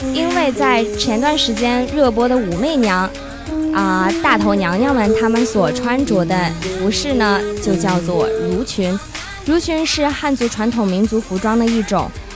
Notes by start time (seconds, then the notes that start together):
0.00 C4
0.54 G#3
1.03 C#4
3.47 D#4
3.98 E4
4.27 D#4
4.52 C#4
4.78 B3
5.03 A3
5.55 B3
6.05 E3
6.62 F#3
7.11 G#3
7.63 E3
8.12 A3